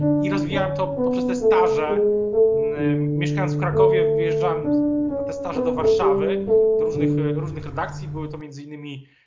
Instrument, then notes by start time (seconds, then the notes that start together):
tuba
0.00 D4
0.51 C#4
0.97 B3
1.40 A3
1.88 G#3
2.32 A3
2.76 D3
3.73 A3
4.64 D4
5.08 C#4
5.55 B3
5.81 A3
6.00 G3
6.47 A3
6.95 D3